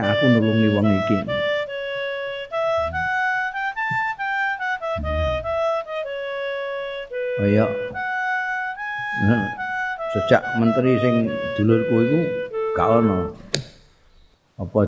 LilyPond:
\new Staff \with { instrumentName = "clarinet" } { \time 4/4 \tempo 4 = 144 d''4 cis''4 e''4 d''4 | cis''2 e''4 fis''4~ | fis''8 g''8 a''4 g''4 fis''8 e''8 | dis''4 e''4 dis''8 cis''4.~ |
cis''4 b'2 fis''4~ | fis''4 gis''2 fis''4 | e''4 fis''8 e''8 dis''4 cis''4 | b'2 a'2 | }